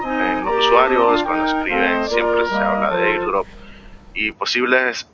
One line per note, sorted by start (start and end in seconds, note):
0.00 0.43 C4
0.00 0.46 D#4
0.00 0.41 D#5
0.00 0.43 G#5
0.43 0.86 A#3
0.43 1.05 G4
0.43 0.85 D5
0.43 0.84 A#5
0.84 1.06 C4
0.84 1.06 D#5
0.84 1.23 A5
1.05 1.26 D4
1.05 1.25 F4
1.05 1.25 F5
1.23 1.68 D#4
1.23 1.69 D#4
1.23 1.66 A#4
1.23 1.65 G5
1.68 2.08 A3
1.68 2.09 C4
1.68 2.09 C5
1.68 1.88 F5
1.88 2.07 D#5
2.07 2.49 A#3
2.07 2.50 F4
2.07 2.89 A#4
2.07 2.48 D5
2.49 2.89 G3
2.49 2.91 A#3
2.49 2.90 D#5
2.89 3.31 F3
2.89 3.32 F4
2.89 3.30 A4
2.89 3.31 C5